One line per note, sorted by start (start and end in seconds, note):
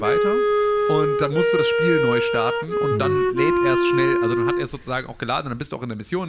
0.00 1.32 G#4
1.32 2.65 A#4
2.68 2.98 G#4
2.98 3.32 F#4
3.34 4.67 F4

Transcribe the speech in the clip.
weiter. Und dann musst du das Spiel neu starten und dann lädt er es schnell, also dann hat er es sozusagen auch geladen und dann bist du auch in der Mission